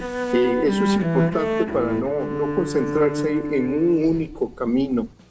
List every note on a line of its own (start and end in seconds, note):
0.00 0.66 B3
0.66 1.01 G3
1.02 1.33 E3
1.33 1.67 A3
1.70 2.05 A2
2.06 4.13 D3